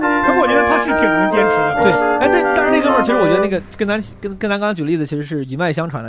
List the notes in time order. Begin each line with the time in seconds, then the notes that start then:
0.00 D4 F4 A#4 A5
0.22 C4 C5
0.46 A#3 D5 G#5
0.87 D#4 A#4 G5
1.30 A3 C5 F5
1.73 A#3 D4 A#4
2.00 G#4
2.19 B3 G4 G5
2.43 F5
2.62 C4 D#4 D#5
2.84 F4 A4
3.06 G3 G4 B4 D5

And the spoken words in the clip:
那我觉得他是挺能坚持的。对，哎，那但是那哥们儿，其实我觉得那个跟咱跟跟咱刚刚举例子，其实是一脉相传的。